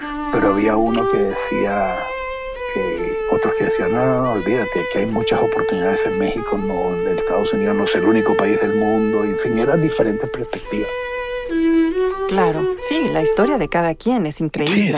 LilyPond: \new Staff \with { instrumentName = "viola" } { \time 4/4 \tempo 4 = 141 d'2 g'4 b'4 | c''2 b'4 a'4~ | a'2 b'2 | a'2. gis'8 a'8~ |
a'1~ | a'1~ | a'4 b'2 e'4 | fis'8 g'8 a'8 fis'8 b'4 a'8 g'8 | }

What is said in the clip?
Pero había uno que decía, eh, otros que decían, no, no, no, olvídate, que hay muchas oportunidades en México, no, en Estados Unidos no es el único país del mundo, en fin, eran diferentes perspectivas. Claro, sí, la historia de cada quien es increíble.